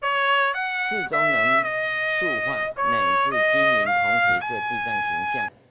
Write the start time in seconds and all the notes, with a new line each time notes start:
0.02 C#5
0.54 F#5
1.12 E5
1.63 D#5
2.76 C#5
3.31 D#5
3.85 F5
4.40 G#5